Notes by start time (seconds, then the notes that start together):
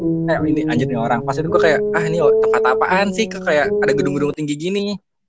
0.00 E3
0.38 D#3
0.75 C#3
1.49 G#3
2.19 A3
2.88 F#3
3.63 G#3
3.96 F#3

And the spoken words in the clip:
eh ini anjir nih orang. Maksudnya gue kayak ah ini tempat apaan sih? Kok kayak ada gedung-gedung tinggi gini.